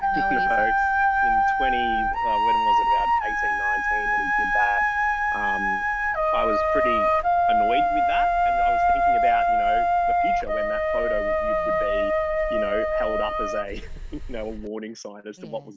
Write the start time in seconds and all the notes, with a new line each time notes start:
0.00 G5
2.13 A#5
3.19 G#5
6.14 D#5
7.23 F5
10.46 D#5